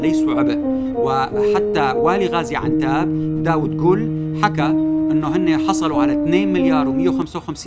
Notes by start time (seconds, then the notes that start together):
0.00 D#4
0.31 D4
0.62 C4
0.94 A#3
1.31 G#3
1.92 A#3
2.62 D#3
4.58 D#4
5.92 D4
6.56 C4